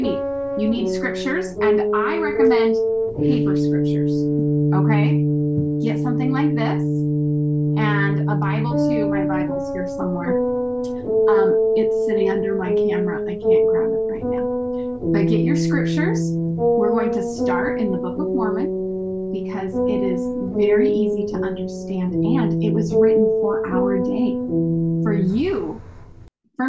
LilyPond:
\new Staff \with { instrumentName = "tuba" } { \time 4/4 \tempo 4 = 76 cis'4 fis4 gis4 a4 | d1~ | d2. d'4 | cis'4 b4 a2 |
gis4 a4 b4 e4~ | e4 ais4 b4 fis4~ | fis4 b4 gis4 fis4 | e4 a4 b4 e4 | }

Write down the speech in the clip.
need you need scriptures, and I recommend paper scriptures. Okay? Get something like this and a Bible too. My Bible's here somewhere. Um, it's sitting under my camera. I can't grab it right now. But get your scriptures. We're going to start in the Book of Mormon because it is very easy to understand and it was written for our day. For you, for